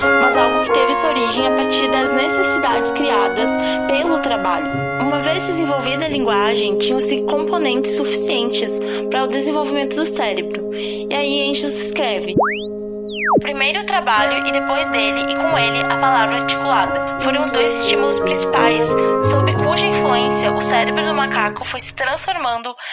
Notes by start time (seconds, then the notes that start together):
0.00 C#4 G#4 F5
0.32 C4 D#4 D#5
0.66 A#3 F4 A#4 C#5
1.33 C4 D#4 G#4 D#5
2.01 C#4 F5
2.69 A#3 A#4 F#5
3.36 C4 D#4 G#4
4.04 C#4 F5
4.72 C#3
6.05 G#3 C4 D#5
14.16 C#4 F5
15.50 C#3
16.85 C#4
17.19 C4
17.51 A#3 A#4
17.84 G#3
18.20 F#3 D#5
18.53 D#3 C4
18.73 A#3
18.86 G#3 C4
19.21 G#2 G#4 C#5
19.39 F#4
19.55 C#3 G#3 F4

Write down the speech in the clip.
mas algo que teve sua origem a partir das necessidades criadas pelo trabalho. Uma vez desenvolvida a linguagem, tinham-se componentes suficientes para o desenvolvimento do cérebro. E aí Enchios escreve: Primeiro o trabalho e depois dele e com ele a palavra articulada. Foram os dois estímulos principais, sob cuja influência o cérebro do macaco foi se transformando